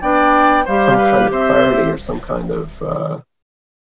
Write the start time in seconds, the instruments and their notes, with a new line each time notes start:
0.00 bassoon B3, clarinet D4, oboe D5, flute G5
0.64 bassoon G3, clarinet G4, oboe C5, flute F5
0.98 oboe B4
1.31 bassoon C4, oboe C5, flute E5